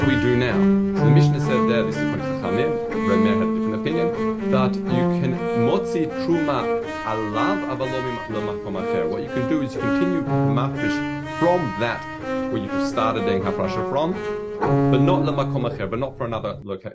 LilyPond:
\new Staff \with { instrumentName = "double bass" } { \time 4/4 \tempo 4 = 123 d'4 g4 d4 a4 | d'8 c'8 ais4 a2 | ais8 a8 g4 f4 ais4~ | ais8 c'8 d'8 ais8 dis'4 d'4 |
dis'4 gis4 ais4 c'4 | cis'4 cis4 d'4 dis'4~ | dis'4 c'4 cis'8 c'8 ais8 gis8 | fis4 gis4 cis2 | }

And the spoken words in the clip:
do we do now? So the Mishnah said there, this is Kon Chachamim, Remer had a different opinion, that you can motzi truma alav avalomim lemakom acher. What you can do is you continue mafresh from that where you've started doing hafrasha from, but not lemakom acher, but not for another look,